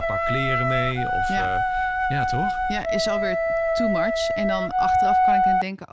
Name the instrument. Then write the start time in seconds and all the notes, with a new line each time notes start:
flute
0.00 E5
0.94 F#5
2.83 E5
4.68 F#5